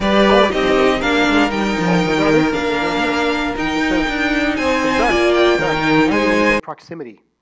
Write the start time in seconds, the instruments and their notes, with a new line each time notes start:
0.00 cello G3, viola G4, violin B4 D5
0.49 cello C4, viola D#4, violin G4 D#5
0.99 cello A#3, viola D4, violin A#4 F5
1.28 cello G#3
1.50 cello G3, viola D#4, violin G5
1.79 cello F3
2.04 cello D#3
2.52 cello A#3, viola D4, violin F5
3.56 cello D#4, viola D#4, violin G5
4.08 cello D4
4.56 cello C4, violin C5 G#5
5.08 cello A#3, viola F4, violin D5
5.34 violin G5
5.58 cello D#3, viola D#4, violin A#4
6.10 cello G#3, violin C5 G#5